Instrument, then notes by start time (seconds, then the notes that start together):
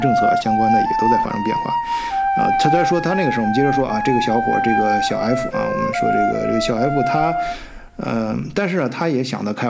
flute
0.00 F5
0.44 G5
0.84 A5
1.29 A#5
2.10 G5
2.91 G#5
3.41 G5
3.87 G#5
4.28 G5
5.09 E5
5.51 C5
5.92 F5
6.32 E5
6.75 F5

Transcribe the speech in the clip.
政策相关的也都在发生变化，啊，他在说他那个时候，我们接着说啊，这个小伙，这个小 F 啊，我们说这个这个小 F，他 呃，但是呢，他也想得开。